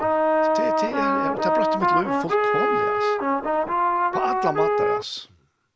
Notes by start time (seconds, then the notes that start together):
0.00 D#4
0.91 C#4
1.37 D#4
1.80 F4
2.04 C#4
2.29 G#4
3.20 C#4
3.44 D#4
3.67 F4
4.12 F#4
4.55 G#4